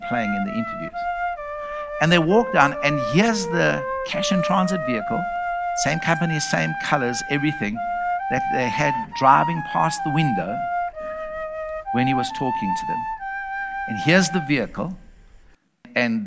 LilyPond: \new Staff \with { instrumentName = "flute" } { \time 4/4 \tempo 4 = 132 f''4 e''4 f''4 d''4~ | d''4 c''4 d''4 ais'4 | c''4 d''4 dis''4 f''4~ | f''4 g''2.~ |
g''4 f''4 g''4 a''4 | ais''4 gis''4 g''4 f''4 | dis''2 g''4 a''4~ | a''4 g''2. | }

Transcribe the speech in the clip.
playing in the interviews. And they walk down, and here's the cash and transit vehicle same company, same colors, everything, that they had driving past the window when he was talking to them. And here's the vehicle, and